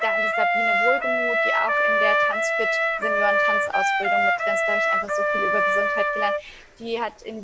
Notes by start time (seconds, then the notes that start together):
0.00 E5
0.33 F5
1.01 E5
1.68 D5
2.32 E5
3.01 D5
3.72 G5
4.04 F5
4.39 E5
5.08 D5